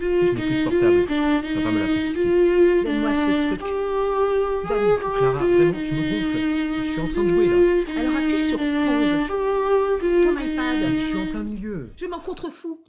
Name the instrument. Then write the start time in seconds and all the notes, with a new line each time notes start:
viola
0.00 F4
0.37 D#4
0.70 F4
1.08 D4
1.43 D#4
2.15 F4
2.85 D4
3.60 G4
4.65 G#4
5.01 G4
5.40 F4
5.72 D#4
7.14 F4
7.87 D#4
8.57 D4
9.28 G4
10.01 F4
10.38 D#4